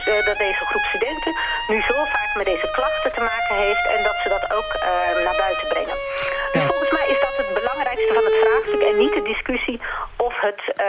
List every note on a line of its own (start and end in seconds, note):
0.00 0.34 F#5
0.34 1.03 G#5
1.06 1.72 A#5
1.72 2.41 G#5
2.45 3.13 D#5
3.13 4.51 F5
4.51 5.87 D#5
5.87 7.94 C#5
7.95 8.64 A4
8.65 9.34 G#4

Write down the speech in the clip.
eh, dat deze groep studenten nu zo vaak met deze klachten te maken heeft en dat ze dat ook eh, naar buiten brengen? Dus Ja. volgens mij is dat het belangrijkste van het vraagstuk en niet de discussie of het